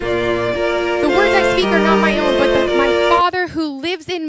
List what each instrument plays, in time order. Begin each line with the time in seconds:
0.00 cello A#2, viola A#3, violin F4 D5
0.53 cello A#3, viola F4, violin A#4
1.06 cello A3, violin C5 F5
1.60 cello G3, viola G4, violin A#4 D#5
2.13 cello A3, viola F4, violin C5
2.66 cello A#3, violin A#4 D5